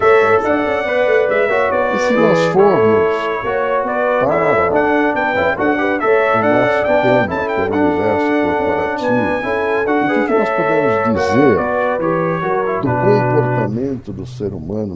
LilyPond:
<<
  \new Staff \with { instrumentName = "trumpet" } { \time 4/4 \tempo 4 = 140 e''4 fis''2 e''4 | d''2 cis''2~ | cis''4 d''4 e''4 fis''4 | g''4 fis''4 e''4 fis''4 |
g''4 a''8 g''8 fis''2~ | fis''4 gis''2 fis''4 | e''2 fis''4 d''4 | cis''2 b'2 | }
  \new Staff \with { instrumentName = "horn" } { \time 4/4 cis''4 d''2~ d''8 cis''8~ | cis''8 b'4. a'2 | cis''4 b'4 a'2 | b'4 a'8 b'8 cis''4 d''4~ |
d''4 a'2.~ | a'4 b'4 a'4. b'8 | cis''2. b'4~ | b'4 ais'4 fis'2 | }
  \new Staff \with { instrumentName = "trombone" } { \time 4/4 a'2 b'4. fis'8~ | fis'4 gis'4 e'2 | fis'2 e'4 d'4~ | d'8 e'8 fis'8 g'8 a'2 |
d'4 e'4 d'2~ | d'2 e'4 fis'8 gis'8 | a'2 fis'2 | g'4 fis'8 e'8 d'2 | }
  \new Staff \with { instrumentName = "tuba" } { \time 4/4 a4 d'8 cis'8 b8 a8 gis8 ais8 | b4 e4 a2 | ais4 b4 cis'4 d'4 | b8 cis'8 d'4 a4 d'8 cis'8 |
b4 cis'4 d'2 | cis'4 b4 cis'4 d'4 | a2 ais4 b4 | e4 fis4 b,2 | }
>>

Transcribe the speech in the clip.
se pensar. E se nós formos para uh, o nosso tema, que é o universo corporativo, o que, que nós podemos dizer do comportamento do ser humano